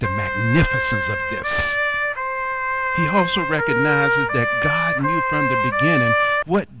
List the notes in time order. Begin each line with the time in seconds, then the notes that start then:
0.02 C5
1.43 D5
2.16 C5
3.58 A#4
4.28 D5
5.03 C5
5.71 D5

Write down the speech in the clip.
the magnificence of this. He also recognizes that God knew from the beginning what